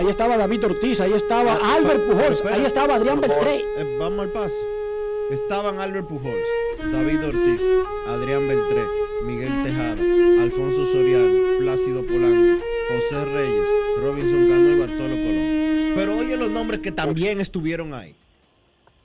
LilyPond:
\new Staff \with { instrumentName = "viola" } { \time 4/4 \tempo 4 = 113 gis'1~ | gis'1~ | gis'2.~ gis'8. ais'16~ | ais'8. dis'4 f'8 fis'8 gis'4~ gis'16~ |
gis'4.~ gis'16 cis'8 dis'8 f'4 fis'16~ | fis'2~ fis'8. f'4 ais'16~ | ais'8. gis'2 f'4~ f'16 | dis'1 | }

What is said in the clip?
Ahí estaba David Ortiz, ahí estaba Ah, Albert pero- pero Pujols, espera. ahí estaba Adrián Pujols. Beltré. Eh, vamos al paso. Estaban Albert Pujols, David Ortiz, Adrián Beltré, Miguel Tejada, Alfonso Soriano, Plácido Polanco, José Reyes, Robinson Cano y Bartolo Colón. Pero oye los nombres que también estuvieron ahí.